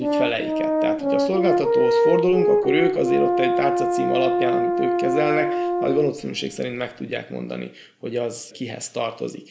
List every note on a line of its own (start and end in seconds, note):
0.00 0.32 D4
0.38 0.98 D#4
0.98 1.30 C#4
1.33 1.62 F4
1.62 2.27 A#4
2.31 2.63 G#4
2.63 2.94 F#4
2.94 6.17 F4